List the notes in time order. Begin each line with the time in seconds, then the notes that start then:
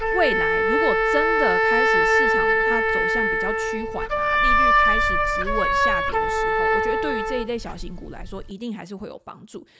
0.00 A4
4.09 D5
5.45 C#5
6.12 A4